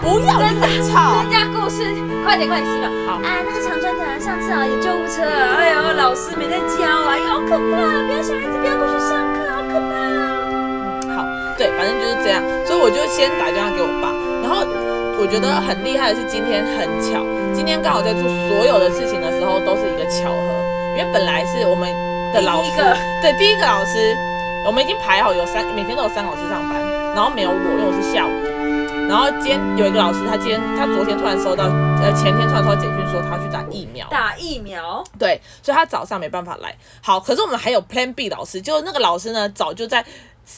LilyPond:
<<
  \new Staff \with { instrumentName = "oboe" } { \time 4/4 \tempo 4 = 57 b'2 cis''4 b'4 | cis''4 dis''4 e''4 c''4 | d''4 e''4. f''8 g''4 | a''2 g''2~ |
g''4 a''4 g''4 a''4~ | a''1~ | a''2~ a''8 g''8 fis''4 | e''2 d''2 | }
  \new Staff \with { instrumentName = "violin" } { \time 4/4 gis'2 a'4 b'4 | a'2 b'4 a'4 | g'2. c''4~ | c''4 d''2 c''4~ |
c''1~ | c''1~ | c''4 d''4 a'2 | b'4 a'8 g'8 fis'2 | }
  \new Staff \with { instrumentName = "clarinet" } { \time 4/4 e'1~ | e'4 fis'4 e'2 | d'4 c'2 g'8 e'8 | f'2. e'8 d'8 |
e'4 f'4. e'8 f'4~ | f'1~ | f'2 e'4 d'4~ | d'4 cis'4 a2 | }
  \new Staff \with { instrumentName = "double bass" } { \time 4/4 e2 a4 gis4 | a4 gis8 fis8 gis4 a4 | b4 c'2 e'8 c'8 | f'8 e'8 d'8 c'8 ais8 g8 c'8 ais8 |
a8 g8 f4 c'4 f4~ | f1 | f'4 d'4 cis'4 d'4 | g4 a4 d2 | }
>>